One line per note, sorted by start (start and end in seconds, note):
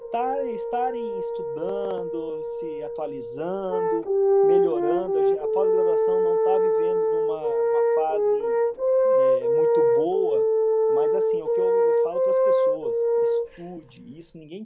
0.00 3.69 A#4
3.69 4.02 A4
4.05 4.70 G4
4.70 5.03 F4
5.04 5.38 G4
5.41 7.41 A4
7.41 8.08 A#4
8.09 8.40 G#4
8.40 8.73 A#4
8.78 9.40 C5
9.40 10.08 A#4
10.11 11.44 A4
11.44 12.11 A#4
12.11 12.78 C5
12.82 13.49 A#4